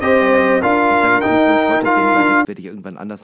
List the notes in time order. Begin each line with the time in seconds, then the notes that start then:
0.00 C4 G4 C5 D#5
0.61 D4 F4 A#4 F5
1.21 D#4 G5
1.83 F4 F5
2.15 D4